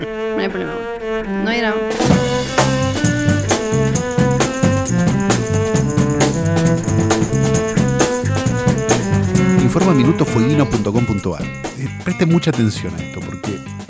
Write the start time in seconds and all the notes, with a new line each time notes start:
0.00 A3
0.53 A#3
1.00 A3
1.25 G3
1.53 A3
1.97 B3
2.47 C4
2.95 D4
3.46 A3
3.93 B3
4.41 C4
4.89 F3
5.10 G3
5.36 A3
5.84 D3
6.33 E3
6.83 A2
7.28 A3
7.77 B3
8.28 C4
8.50 B3
8.74 A3
9.01 G3
9.24 F#3
9.71 G#3
10.23 A3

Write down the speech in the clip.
No hay problema, bueno. No hay drama. Informaminutofueguino.com.ar Eh, Presten mucha atención a esto porque